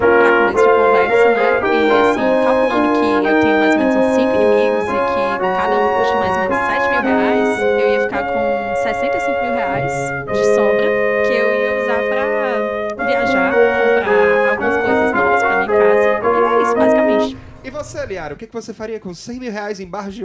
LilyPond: <<
  \new Staff \with { instrumentName = "trumpet" } { \time 4/4 \tempo 4 = 111 ais'4 f''2 g''4 | gis''2 g''4 gis''4~ | gis''2 ais''2 | gis''4 fis''2 f''4~ |
f''2. dis''4~ | dis''1 | f''4 fis''4 gis''4 fis''4 | f''4 dis''4 cis''4 dis''4 | }
  \new Staff \with { instrumentName = "horn" } { \time 4/4 f'4 c''4 cis''8 c''8 ais'4 | c''4 ais'2 c''4~ | c''4 cis''2.~ | cis''4 gis'4 c''4 cis''4~ |
cis''2. c''4~ | c''1 | cis''2 c''4 ais'4 | gis'8 ais'8 c''4 ais'4. gis'8 | }
  \new Staff \with { instrumentName = "trombone" } { \time 4/4 cis'4 f'4 ais'8 gis'8 g'8 f'8 | dis'4 f'4 dis'2~ | dis'4 f'4 fis'2 | f'4 dis'4 gis'2~ |
gis'1~ | gis'1~ | gis'4 ais'4 gis'4 cis'8 dis'8 | f'8 fis'8 gis'4 f'4 dis'4 | }
  \new Staff \with { instrumentName = "tuba" } { \time 4/4 ais4 a4 ais4 dis'8 d'8 | c'4 d'4 dis'4 c'4 | gis4 cis'4 fis8 gis8 ais8 fis8 | cis'4 c'4 gis4 cis'4~ |
cis'2 cis4 gis4~ | gis1 | cis'8 c'8 ais4 gis4 ais8 c'8 | cis'4 gis4 ais4 c'4 | }
>>